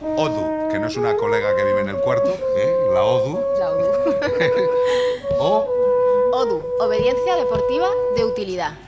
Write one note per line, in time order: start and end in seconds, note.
0.01 0.94 D#4
0.94 1.17 G#4
1.17 1.40 A#4
1.40 1.87 C5
1.90 2.37 C#5
2.39 3.30 C5
3.30 4.23 C#5
4.23 5.18 B4
5.20 5.66 C#5
5.66 6.36 B4
6.36 6.60 A#4
6.60 8.49 B4